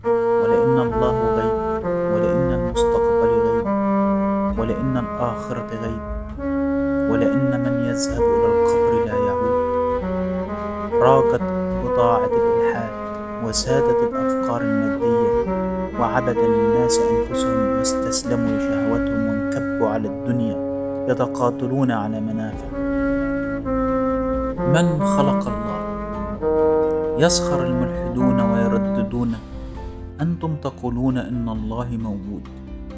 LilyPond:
\new Staff \with { instrumentName = "bassoon" } { \time 4/4 \tempo 4 = 66 ais4 a4 f4 ais4 | g4 gis2 cis'4~ | cis'4 ais4 b4 fis8 gis8 | ais8 fis8 b8 ais8 gis4 ais8 c'8 |
cis'8 ais8 fis8 gis8 ais4 c'4 | cis'2 cis2~ | cis4 cis'4 c'4 f8 g8 | gis4 dis4 f4 g4 | }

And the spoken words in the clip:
ولئن الله غيب ولئن المستقبل غيب ولئن الآخرة غيب ولئن من يذهب إلى القبر لا يعود. راقت بضاعة الإلحاد وسادت الأفكار المادية وعبد الناس أنفسهم واستسلموا لشهوتهم وانكبوا على الدنيا يتقاتلون على منافع. من خلق الله؟ يسخر الملحدون ويرددون. أنتم تقولون إن الله موجود.